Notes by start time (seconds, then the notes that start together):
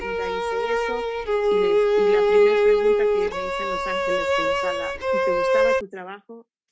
0.00 A#4
1.25 G#4
3.31 C#5
5.00 C5